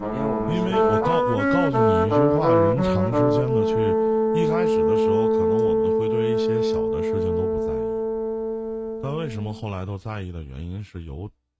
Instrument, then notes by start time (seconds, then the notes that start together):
bassoon
0.00 A2
0.71 A3
1.02 B3
1.36 C#4
1.72 A3
2.09 D3
2.40 E3
2.76 F#3
3.10 D3
3.43 A3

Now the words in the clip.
因为我们因为我告我告诉你一句话，人长时间的去，一开始的时候，可能我们会对一些小的事情都不在意，但为什么后来都在意的原因是有